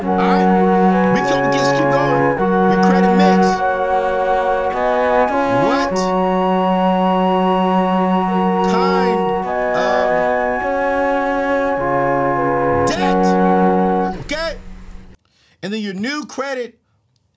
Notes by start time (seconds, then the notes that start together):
0.00 F#3 C#4 A#4 F#5
0.59 F#4
0.90 B4 G#5
1.19 C#3 C#5
1.75 F4
2.06 B4
2.36 F#3 F#4 A#4 F#5
3.53 A#3 C#5
4.73 B3 D#5 G#5
5.28 C#4 F4 C#5
5.89 F#3 F#4 A#5
8.27 A#4
9.42 B3 D#5 G#5
10.61 C#4 C#5
11.77 C#3 F4
12.36 B4
12.95 F#3 C#4 A#4 F#5